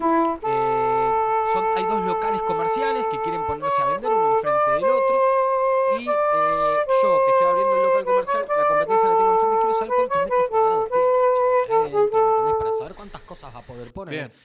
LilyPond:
\new Staff \with { instrumentName = "saxophone" } { \time 4/4 \tempo 4 = 149 e'4 a'2.~ | a'1~ | a'4 cis''4 a'4 d''4 | c''2. d''4~ |
d''4 c''2. | b'8 cis''8 d''4 a'2~ | a'8 b'8 cis''8 b'8 a'4 b'4~ | b'4 a'8 gis'8 a'2 | }